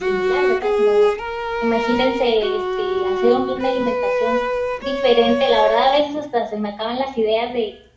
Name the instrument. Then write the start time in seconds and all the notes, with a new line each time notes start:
violin
0.00 F#4
0.62 G#4
1.18 A#4
2.42 F#4
3.59 B4
4.81 C#5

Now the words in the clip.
similar, ¿verdad? No, imagínense este, hacer un plan de alimentación diferente, la verdad a veces hasta se me acaban las ideas de,